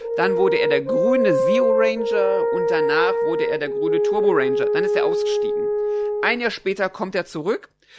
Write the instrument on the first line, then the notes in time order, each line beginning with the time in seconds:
horn
0.00 A#4
0.85 C5
1.95 A#4
3.63 G#4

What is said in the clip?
Dann wurde er der grüne Zeo Ranger und danach wurde er der grüne Turbo Ranger. Dann ist er ausgestiegen. Ein Jahr später kommt er zurück